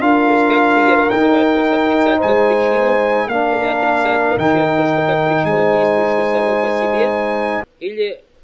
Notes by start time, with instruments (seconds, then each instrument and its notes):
0.00 tuba D4, trombone F4, horn A#4, trumpet F5
1.09 trombone D#4, tuba D#4, trumpet G5
2.17 horn C5, trumpet G#5
2.23 tuba G#3
3.26 tuba A#3, trombone D4, horn A#4, trumpet F5
4.37 tuba D#3, trombone D#4, trumpet G5
5.44 tuba G#3, horn C5, trumpet G#5